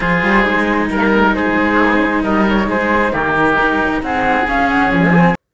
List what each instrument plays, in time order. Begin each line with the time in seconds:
0.00 cello F3 F4, oboe G#4, flute C5
0.22 cello G3
0.43 cello G#3 D#4
0.90 cello G3, flute A#4, oboe A#4
1.35 cello G#3, oboe G#4, flute C5
2.23 cello G3, oboe A#4, flute D#5
2.48 flute C#5
2.67 cello G#3, oboe G#4, flute C5
3.12 cello D#3, oboe G4, flute A#4
3.61 cello D#4
4.02 cello C4, oboe G#4, flute F#5
4.47 cello C#4, flute F5
4.69 flute F#5
4.91 cello F3, flute G#5
5.18 cello C4